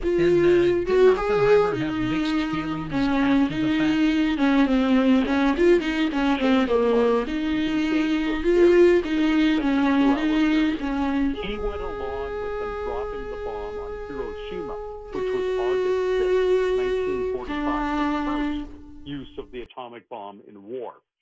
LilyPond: \new Staff \with { instrumentName = "viola" } { \time 4/4 \tempo 4 = 103 f'4. fis'8 gis'4 dis'4~ | dis'4 cis'4 dis'4. cis'8 | c'4 cis'8 f'8 dis'8 cis'8 c'8 ais8~ | ais8 dis'2 f'4 dis'8~ |
dis'8 cis'4 dis'4 cis'4 gis'8~ | gis'1~ | gis'2 fis'2~ | fis'2 d'2 | }